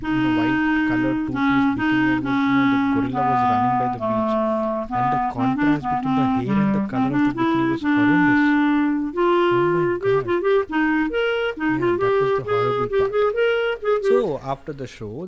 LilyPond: \new Staff \with { instrumentName = "clarinet" } { \time 4/4 \tempo 4 = 135 dis'2. cis'4 | dis'4 cis'2 b4~ | b4 a2 b4 | c'8 d'8 b8 c'4 g4 c'8 |
d'8 e'4 d'2~ d'8~ | d'8 f'2 g'8 f'8 g'8 | dis'4 ais'4 dis'8 f'8 g'4 | gis'4 g'8 gis'8 ais'4 gis'8 g'8 | }